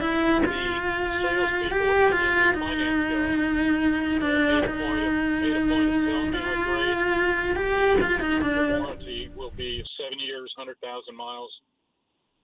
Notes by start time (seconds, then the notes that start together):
0.00 E4
0.45 F4
1.71 G4
2.12 F4
2.54 D#4
4.21 D4
4.65 D#4
6.33 F4
7.55 G4
8.01 F4
8.20 D#4
8.41 D4